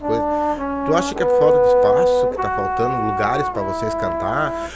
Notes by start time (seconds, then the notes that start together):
0.00 D4
0.57 C#4
1.17 B3
2.37 F#4
3.55 E4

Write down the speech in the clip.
coisas. Tu acha que é por falta de espaço que tá faltando lugares pra vocês cantar?